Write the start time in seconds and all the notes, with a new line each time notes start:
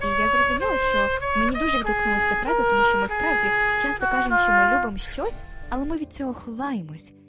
0.00 C#5
0.60 C5
1.20 C#5
1.54 D#5
1.84 G#4
2.46 A#4
3.08 G#4
4.00 F#4
4.29 F4